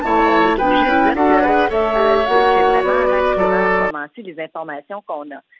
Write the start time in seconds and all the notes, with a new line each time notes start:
0.00 A3 E4 C#5 A5
0.57 B3 D4 B4 G5
0.85 C#4 E4
1.14 D4 F#4 A4 F#5
1.41 G#4 B4
1.68 A3 A4 C#5 E5
1.96 G4
2.26 A#3 F#4 F#5
2.83 B3 D5
3.07 B4
3.36 F#3 A4